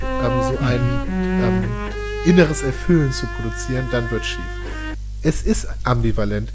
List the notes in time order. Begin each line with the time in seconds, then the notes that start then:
0.01 C4
0.54 C#4
1.07 F#3
1.65 G#3
1.91 G#4
2.47 G4
2.72 F4
4.71 D#4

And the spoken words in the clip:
ähm, so mhm. ein ähm, inneres Erfüllen zu produzieren, dann wird schief. Es ist ambivalent.